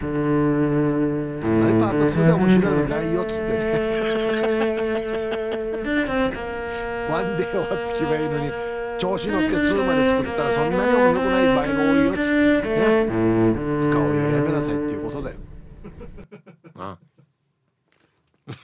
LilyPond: \new Staff \with { instrumentName = "cello" } { \time 4/4 \tempo 4 = 126 d2. a,4 | d8 e8 fis8 d8 a2~ | a1~ | a16 d'8 c'8 ais2~ ais8.~ |
ais2.~ ais8 dis'8 | d'8 c'4 ais4 b4 c'8~ | c'8 cis'4 d'4 a4 a,8~ | a,8 d2.~ d8 | }